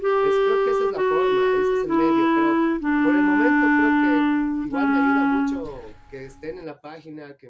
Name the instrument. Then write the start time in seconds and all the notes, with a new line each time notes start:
clarinet
0.00 G4
0.94 F#4
1.85 E4
2.80 D4
4.67 C#4